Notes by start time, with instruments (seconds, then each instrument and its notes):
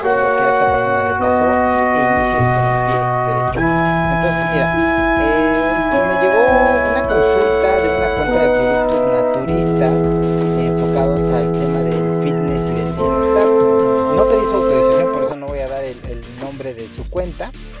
0.00 tuba A#3, trombone F#4, horn C#5, trumpet F#5
1.18 tuba B3, horn B4, trumpet D#5
2.38 tuba B2
3.55 tuba E3, trombone E4, trumpet G#5
4.73 tuba E4
5.31 tuba D#4
5.89 tuba C#4, horn C#5
6.50 tuba B3
7.08 tuba A3, trumpet F#5
8.25 tuba B3, trombone D#4, horn B4
8.85 trumpet E5
9.43 tuba E3, trombone B3, horn G#4
12.95 tuba A3, trombone C4, horn A4
14.16 horn C5